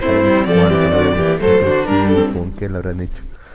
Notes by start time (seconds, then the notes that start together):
0.00 A3 C4 E4 C5
0.24 G3
0.44 F3 A4 D5
0.69 E3 G4
0.91 D3 F#4
1.16 E3 A#3 G4
1.38 F#3 A3 A4 C5
1.61 D3 F#4
1.67 D4
1.85 G3 D4 A#4
2.08 C4 A4